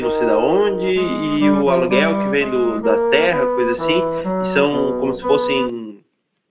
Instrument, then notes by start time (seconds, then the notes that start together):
bassoon
0.00 D#3
0.95 G#3
1.39 G3
1.65 F3
1.88 G3
2.39 G#3
2.82 A#3
3.29 B3
3.77 E3
4.23 F#3
4.69 B2
5.21 B3